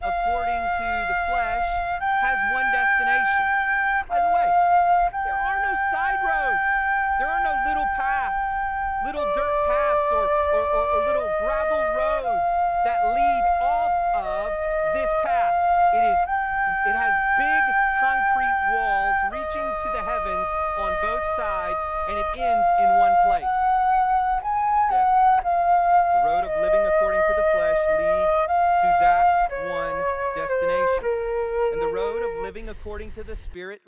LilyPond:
\new Staff \with { instrumentName = "flute" } { \time 4/4 \tempo 4 = 59 f''2 g''2 | f''4 g''2.~ | g''4 d''2 dis''4 | f''2 dis''4 f''4 |
g''2. dis''4~ | dis''2 f''4 fis''4 | gis''8 fis''8 f''4 dis''2 | f''4 cis''4 c''8 ais'4. | }